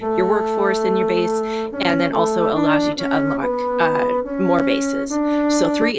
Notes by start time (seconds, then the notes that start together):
0.00 A3
1.71 C#4
2.11 A3
2.53 D4
2.97 C#4
3.39 B3
4.23 C#4
5.08 D4